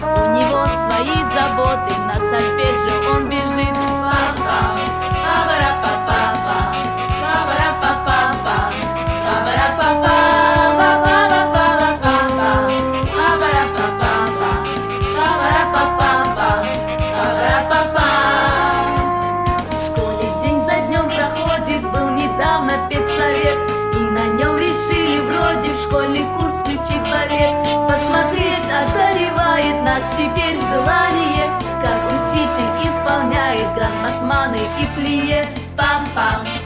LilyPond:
\new Staff \with { instrumentName = "trombone" } { \time 4/4 \tempo 4 = 55 dis'8 e'8 fis'4 gis'4 cis'4 | fis'1 | e'4 d'2 c'4 | g'2 f'4 dis'4~ |
dis'4 f'4 dis'2 | fis'4 gis'2. | fis'8 e'8 d'4 e'4 d'8 e'8 | fis'4 e'2. | }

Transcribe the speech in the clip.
У него свои заботы, на сольфеджио он бежит. Пам-пам, па-ба-ра-па-па-па, па-ба-ра-па-па-па, па-ба-ра-па-па, недавно педсовет. И на нем решили вроде в школьный курс включить балет. Посмотреть одолевает нас теперь желание Как учитель исполняет гранд-матманы и плие. Пам-пам,